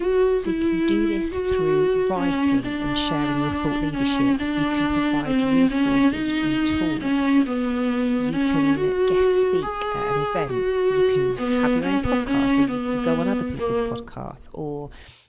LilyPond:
\new Staff \with { instrumentName = "viola" } { \time 4/4 \tempo 4 = 137 fis'4 e'2 fis'4~ | fis'4 cis'4 d'2~ | d'4 cis'4 d'2 | c'4 cis'4 dis'2 |
cis'4 b2 cis'4 | fis'2 gis'2 | fis'2 b4 cis'8 b8 | cis'4 b2 ais4 | }